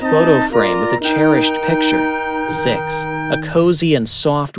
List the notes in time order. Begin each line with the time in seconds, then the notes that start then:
0.00 C4 D#4 D#5 A5
0.50 A#3 F4 D5 A#5
0.99 D#4 A#4 G5
2.48 D#3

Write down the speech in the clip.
photo frame with a cherished picture. 6. A cozy and soft